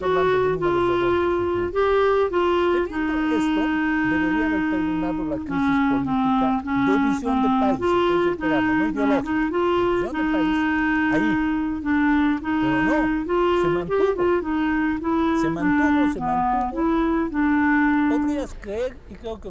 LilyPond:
\new Staff \with { instrumentName = "clarinet" } { \time 4/4 \tempo 4 = 104 fis'4 f'2 g'4 | f'4 dis'2.~ | dis'4. cis'4 c'4 cis'8~ | cis'8 c'4 f'4 dis'4 cis'8 |
dis'8 f'4 dis'2~ dis'8~ | dis'8 d'4 dis'4. f'4 | g'8 f'8 dis'4 e'4 d'4 | b4 e'4 d'2 | }